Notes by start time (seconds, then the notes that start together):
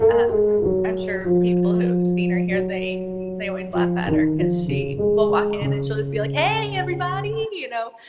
0.00 A#3
0.31 G#3
0.64 F#3
1.24 F3
2.50 F#3
3.73 F3
4.07 D#3
4.38 F3
4.67 C#3
4.98 G#3
5.60 C#3